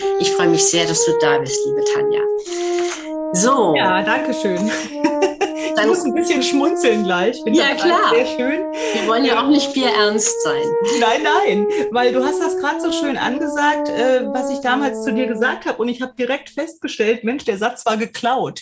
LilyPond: \new Staff \with { instrumentName = "horn" } { \time 4/4 \tempo 4 = 123 g'4. gis'8 ais'4 gis'4~ | gis'4 f'4 dis'2~ | dis'2 d'4 dis'4 | f'2. dis'4~ |
dis'2. cis'4 | gis'4 ais'2 gis'4~ | gis'8 fis'4. e'4 d'4~ | d'4 cis'4 a2 | }